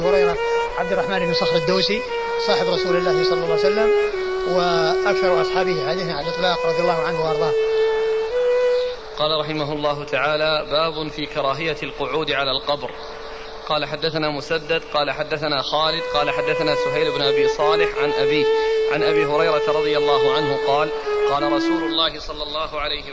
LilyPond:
\new Staff \with { instrumentName = "violin" } { \time 4/4 \tempo 4 = 87 gis'8 ais'8 b'2 ais'4 | fis'4 gis'4 fis'2~ | fis'4 b'4. a'4. | b'4 a'2.~ |
a'1~ | a'2. b'4~ | b'4 a'8 gis'8 a'4. gis'8 | a'2~ a'8 gis'8 e'4 | }